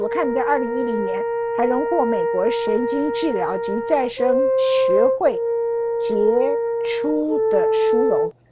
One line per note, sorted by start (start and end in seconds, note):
0.00 4.14 A#4
4.17 5.20 C5
5.23 7.27 A#4
7.27 8.31 A4